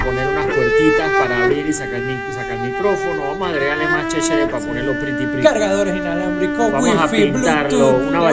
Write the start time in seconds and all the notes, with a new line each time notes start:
0.00 G4
0.51 A4
1.00 G4
1.25 F#4
1.51 G4
3.52 F4
3.98 E4
4.51 D4
7.74 C#4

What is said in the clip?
a poner unas puertitas para abrir y sacar sacar el micrófono, vamos a agregarle más chéchere para ponerlo pretty pretty. Cargadores inalámbricos, Vamos a wifi, pintarlo, bluetooth. una a